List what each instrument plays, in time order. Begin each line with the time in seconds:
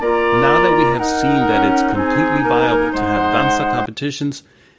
0.00 bassoon A#3, clarinet F4, oboe D5, flute A#5
0.97 bassoon D#4, clarinet D#4, oboe A#4, flute F#5
1.49 bassoon C#4
1.93 bassoon C4, oboe G#4, flute G#5
2.42 bassoon A#3, oboe A#4
2.92 bassoon G#3, oboe C5, flute F#5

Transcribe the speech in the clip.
Now that we have seen that it's completely viable to have danza competitions,